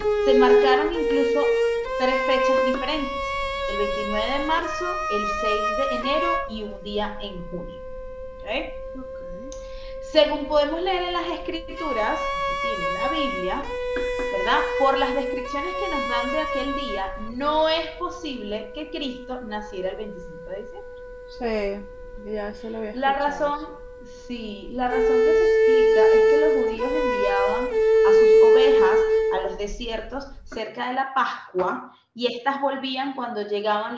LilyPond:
\new Staff \with { instrumentName = "viola" } { \time 4/4 \tempo 4 = 65 gis'4 ais'4 c''4 cis''4~ | cis''4 dis''4. cis''8 c''4~ | c''1~ | c''8. cis''2 b'4~ b'16~ |
b'8. cis''2 b'4~ b'16~ | b'1~ | b'2. a'4~ | a'4 b'4 a'2 | }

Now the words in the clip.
se marcaron incluso tres fechas diferentes, el 29 de marzo, el 6 de enero y un día en junio. Según podemos leer en las escrituras, es decir, en la Biblia, ¿verdad? Por las descripciones que nos dan de aquel día, no es posible que Cristo naciera el 25 de diciembre. Sí, ya se lo había La razón, Sí, la razón que se explica es que los judíos enviaban a sus ovejas a los desiertos cerca de la Pascua y éstas volvían cuando llegaban